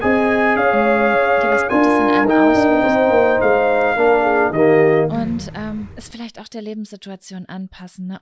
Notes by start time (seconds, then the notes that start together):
0.00 C4 G#4 D#5 G#5
0.55 C#4 C#5 F5
1.69 D4 F4 A#4 G#5
2.24 D#4 G5
2.54 D4
2.83 C4 C5
3.09 A#3
3.40 G#3 F5
3.96 A#3 D4 A#4
4.22 G#4
4.50 D#3 A#3 G4 D#5